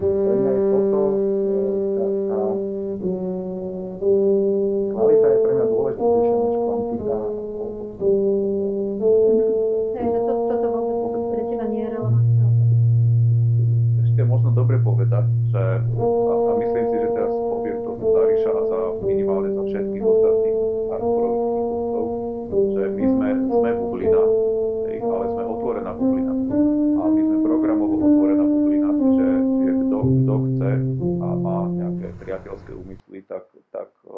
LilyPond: \new Staff \with { instrumentName = "tuba" } { \time 4/4 \tempo 4 = 60 g2. fis4 | g4 a4 ais4 gis4 | g4 a4 ais2 | ais,1 |
ais2 a4 g4 | a4 ais4. g8 c'8 ais8 | a4 ais4 c'8 d'8 dis'4 | d'4 c'4 c4 f4 | }